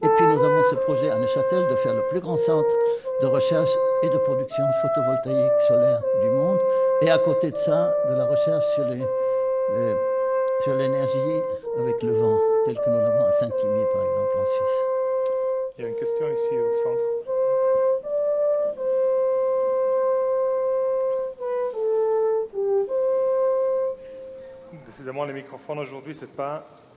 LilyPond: \new Staff \with { instrumentName = "horn" } { \time 4/4 \tempo 4 = 80 a'8 b'8 c''2 ais'4 | c''2 e''4 d''4 | c''2 d''2 | c''2.~ c''8 ais'8 |
a'4 d''4 c''2~ | c''4 ais'2 c''4 | d''4 c''2.~ | c''8 b'8 a'4 g'8 c''4. | }